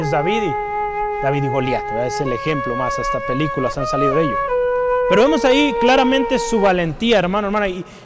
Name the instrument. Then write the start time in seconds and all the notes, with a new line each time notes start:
flute
0.00 G#4
2.24 C#5
3.77 D#5
4.11 C#5
4.48 B4
5.24 A#4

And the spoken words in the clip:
es David y David y Goliat. Es el ejemplo más, hasta películas han salido de ello. Pero vemos ahí claramente su valentía, hermano, hermana, y,